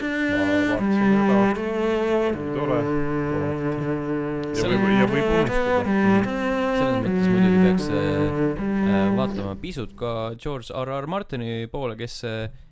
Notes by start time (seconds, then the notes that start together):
0.00 D4
0.78 G3
1.56 A3
2.33 D3
4.70 G3
5.08 A3
5.47 B3
5.85 G3
6.24 C4
7.04 F#3
7.78 D3
8.58 G3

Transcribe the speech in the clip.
ma vaatasin ära, oli tore kohati. Ja Selle- võib, ja võib unustada. mm. -hmm. selles mõttes muidugi peaks äh, äh, vaatama pisut ka George R R Martini poole, kes äh,